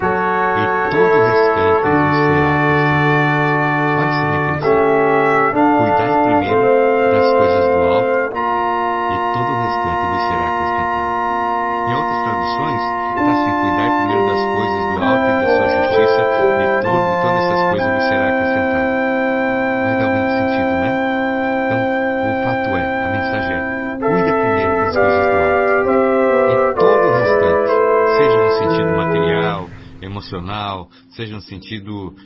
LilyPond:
<<
  \new Staff \with { instrumentName = "trumpet" } { \time 4/4 \tempo 4 = 65 cis''2 d''2~ | d''4 e''4 f''2~ | f''4 ais''2.~ | ais''2~ ais''16 a''4 ais''8.~ |
ais''16 g''2 a''4 g''8.~ | g''1~ | g''2 e''4 f''4 | e''4 d''4 c''4 b'4 | }
  \new Staff \with { instrumentName = "horn" } { \time 4/4 a'1~ | a'4 g'4 a'4 c''4~ | c''4 d''2.~ | d''1~ |
d''16 c''2.~ c''8.~ | c''1~ | c''2. d''4 | c''4 b'4. a'4 gis'8 | }
  \new Staff \with { instrumentName = "trombone" } { \time 4/4 fis'4 e'4 fis'2~ | fis'4 cis'4 d'4 c'4~ | c'4 f'2.~ | f'1~ |
f'16 e'8 d'8 e'4 f'4 e'8.~ | e'1~ | e'2 a'4 g'4~ | g'4 f'8 e'2~ e'8 | }
  \new Staff \with { instrumentName = "tuba" } { \time 4/4 fis4 a4 d2~ | d4 a4 d'4 a4~ | a4 ais2.~ | ais2~ ais16 d'4 g8.~ |
g16 c'8 ais8 a8 g8 f4 c'8.~ | c'1~ | c'2. b4 | c'8 b8 a8 gis8 a4 e4 | }
>>